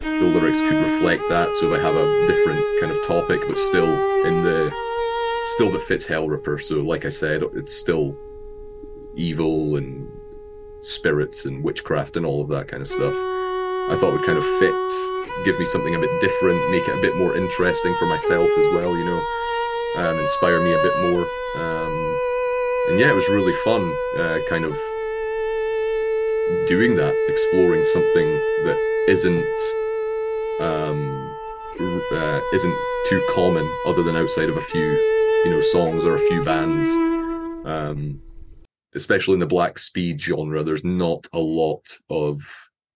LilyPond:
\new Staff \with { instrumentName = "violin" } { \time 4/4 \tempo 4 = 51 dis'4 gis'2 g'4 | ais'4 gis'2.~ | gis'2. fis'4~ | fis'4 b'2 ais'8 gis'8 |
ais'4 cis''4 b'2~ | b'4 a'2.~ | a'2. b'4~ | b'4. a'4 gis'8 e'4 | }